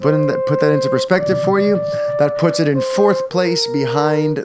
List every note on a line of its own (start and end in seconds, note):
0.00 1.09 C5
1.13 2.74 D5
2.74 3.28 C5
3.30 4.39 A#4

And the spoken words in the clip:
put, in that, put that into perspective for you, that puts it in fourth place behind